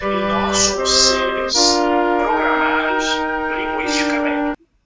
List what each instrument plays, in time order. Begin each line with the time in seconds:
0.00 bassoon G3, clarinet G4, oboe B4, flute D5
0.75 bassoon C4, oboe C5, flute D#5
1.53 bassoon D4, clarinet F4, oboe A#4, flute F5
2.25 clarinet D#4, bassoon D#4, flute G5
3.81 bassoon D4
4.18 clarinet D4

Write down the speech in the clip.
E nós somos seres programados linguisticamente.